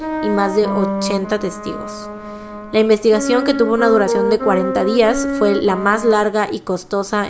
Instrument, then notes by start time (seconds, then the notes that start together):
bassoon
0.00 D#4
0.62 G3
1.21 G#3
3.11 C#4
3.76 C4
4.05 A#3
4.38 C4
5.01 C#4
5.64 G#3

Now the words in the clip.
y más de 80 testigos. La investigación, que tuvo una duración de 40 días, fue la más larga y costosa